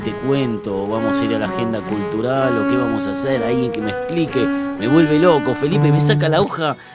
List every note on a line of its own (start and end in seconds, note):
0.00 0.95 G#3
0.95 1.42 C#4
1.42 1.89 F#3
1.89 2.37 G#3
2.37 3.32 C#4
3.32 3.80 A#3
3.80 4.28 B3
4.30 4.77 C#4
4.78 5.71 D4
5.71 6.43 D3